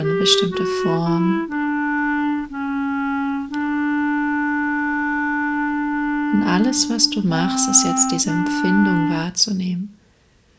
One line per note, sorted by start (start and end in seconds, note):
0.00 0.49 G4
0.49 0.99 F#4
1.01 1.47 E4
1.47 2.47 D4
2.48 3.48 C#4
3.49 7.24 D4
7.26 8.24 C4
8.24 9.24 D4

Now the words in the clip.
eine bestimmte Form. Und alles, was du machst, ist jetzt diese Empfindung wahrzunehmen.